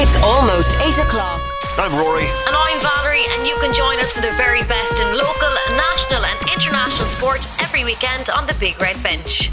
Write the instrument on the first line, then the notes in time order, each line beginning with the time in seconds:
oboe
0.00 C#5
2.04 C5
3.12 A#4
4.14 G#4
4.68 A#4
5.17 C5
6.20 C#5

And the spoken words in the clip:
It's almost 8 o'clock. I'm Rory. And I'm Valerie, and you can join us for the very best in local, national, and international sport every weekend on the Big Red Bench.